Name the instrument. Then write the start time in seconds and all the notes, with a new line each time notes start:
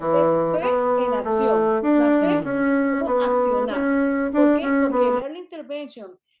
bassoon
0.00 E3
0.60 B3
1.24 A3
1.82 D4
2.44 C#4
3.06 B3
3.70 C#4
4.33 D4
4.61 C#4
4.90 B3